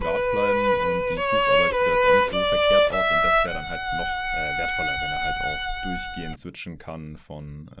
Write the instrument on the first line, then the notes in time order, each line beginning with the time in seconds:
violin
0.01 B4
1.16 C#5
1.71 B4
2.32 D5
2.92 E5
3.47 F#5